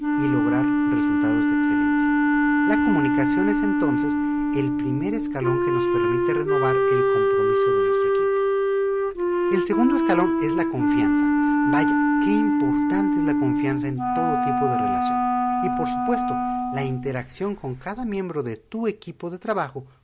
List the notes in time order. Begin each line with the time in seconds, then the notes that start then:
0.00 D4
5.41 F4
6.45 G4
9.14 F4
9.67 E4
10.74 D4
13.95 B3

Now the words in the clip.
y lograr resultados de excelencia. La comunicación es entonces el primer escalón que nos permite renovar el compromiso de nuestro equipo. El segundo escalón es la confianza. Vaya, qué importante es la confianza en todo tipo de relación. Y por supuesto, la interacción con cada miembro de tu equipo de trabajo